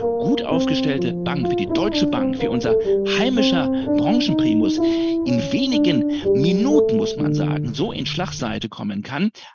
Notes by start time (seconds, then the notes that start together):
0.00 A#3
0.50 C4
0.97 F3
1.42 F4
1.69 E4
1.92 D4
2.15 C4
2.39 A#3
2.64 A3
2.84 G3
3.35 C4
3.86 D4
4.27 D#4
4.77 E4
5.25 C#4
5.71 D4
6.23 G3
6.69 A3
7.17 D3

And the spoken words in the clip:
gut aufgestellte Bank, wie die Deutsche Bank, wie unser heimischer Branchenprimus in wenigen Minuten, muss man sagen, so in Schlagseite kommen kann.